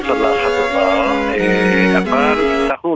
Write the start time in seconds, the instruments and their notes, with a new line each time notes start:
0.00 cello C#4, viola G#4, violin C#5 F5
0.37 cello B3
0.69 cello A#3, viola C#4
1.02 cello G#3, violin B4
1.37 cello F#3, viola D#4, violin A#4 F#5
1.70 viola C#4
2.04 cello G#3, viola B3, violin G#4 E5
2.37 cello A#3, viola C#4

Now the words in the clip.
צלח הדבר, אה, אבל הבטחנו